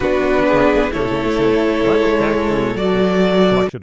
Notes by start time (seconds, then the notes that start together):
0.00 B3 D4 F#4 B4
0.47 G#4
0.90 A3 E4 A4 C#5
1.86 G#3
2.74 F#3 F#4 D5